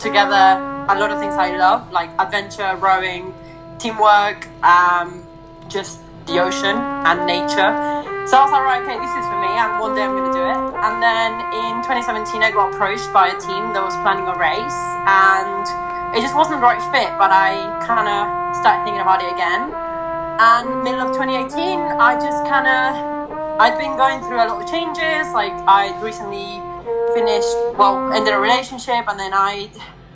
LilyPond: \new Staff \with { instrumentName = "trombone" } { \time 4/4 \tempo 4 = 67 cis'4 d'4 e'2~ | e'2. cis'4 | d'4 g'4 f'4 c'4 | f'2 g'4 f'4~ |
f'2. e'4 | f'2 e'4 c'4 | d'2 dis'4 f'4~ | f'2 ais4 c'4 | }